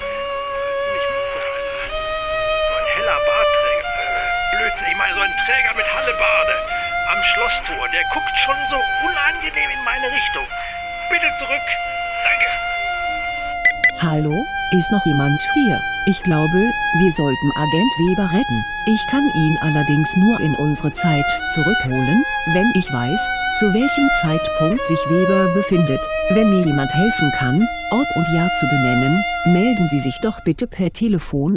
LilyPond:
\new Staff \with { instrumentName = "violin" } { \time 4/4 \tempo 4 = 63 cis''2 dis''4 d''4 | f''4 g''4 dis''4 f''4 | g''2 gis''4 f''4~ | f''2. g''4~ |
g''4 gis''4 ais''4 gis''4~ | gis''2 f''8 fis''8 gis''4 | fis''4 f''8 dis''8 cis''4 dis''4 | fis''4 f''2. | }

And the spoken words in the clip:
Da ist nämlich noch so einer. So ein heller Bartträger. Äh, Blödsinn, ich meine so ein Träger mit Hallebarde am Schlosstor. Der guckt schon so unangenehm in meine Richtung. Bitte zurück. Danke. Hallo, ist noch jemand hier? Ich glaube, wir sollten Agent Weber retten. Ich kann ihn allerdings nur in unsere Zeit zurückholen, wenn ich weiß, zu welchem Zeitpunkt sich Weber befindet. Wenn mir jemand helfen kann, Ort und Jahr zu benennen, melden Sie sich doch bitte per Telefon